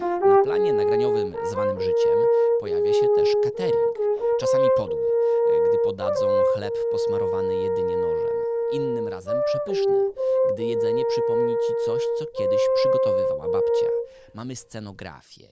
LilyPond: \new Staff \with { instrumentName = "horn" } { \time 4/4 \tempo 4 = 136 f'8 g'8 gis'2 ais'8 c''8 | ais'2 gis'2 | ais'4 gis'8 ais'8 c''4 ais'4~ | ais'4. c''16 d''16 c''4 ais'4~ |
ais'1~ | ais'4 d''4 g'4 c''4 | ais'1 | c''2~ c''8 ais'4. | }